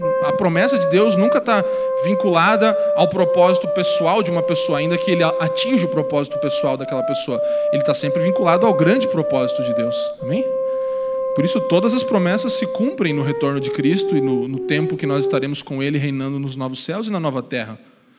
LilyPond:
\new Staff \with { instrumentName = "horn" } { \time 4/4 \tempo 4 = 124 c''4 cis''4 d''4 c''4~ | c''4 d''4. c''4 d''8~ | d''8 c''2.~ c''8~ | c''4 d''4 e''4 d''4~ |
d''8 c''2~ c''8 d''4~ | d''4 c''2.~ | c''2. ais'4 | gis'8 g'4. fis'4 g'4 | }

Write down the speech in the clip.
a promessa de Deus nunca está vinculada ao propósito pessoal de uma pessoa, ainda que ele atinja o propósito pessoal daquela pessoa. Ele está sempre vinculado ao grande propósito de Deus. Amém? Por isso, todas as promessas se cumprem no retorno de Cristo e no, no tempo que nós estaremos com Ele reinando nos novos céus e na nova terra.